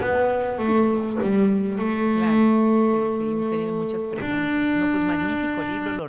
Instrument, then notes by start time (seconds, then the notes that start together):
double bass
0.00 B3
0.58 A3
1.22 G3
1.78 A3
4.21 D4